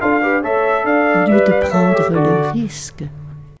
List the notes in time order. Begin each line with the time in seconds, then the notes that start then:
0.00 D4 F4 A4 F5
0.22 G4 B4
0.41 A3 A4 C#5 E5
0.84 D4 D5 F5
1.27 G3 B4 E5
1.50 F5
1.61 G5
1.70 A3 A4 C#5 E5
1.92 G4
2.11 D3 F#4 A4 D5